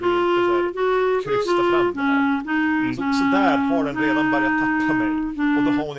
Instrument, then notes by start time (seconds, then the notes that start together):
clarinet
0.00 F4
0.73 F#4
1.24 G#4
1.45 F4
1.93 C#4
2.44 D#4
2.97 C#4
3.92 D#4
5.35 D4